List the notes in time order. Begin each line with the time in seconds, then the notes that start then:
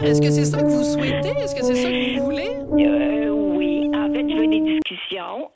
0.00 D3
0.53 D4
1.07 C#4
1.60 B3
2.13 C#4
2.71 D4
4.29 D#4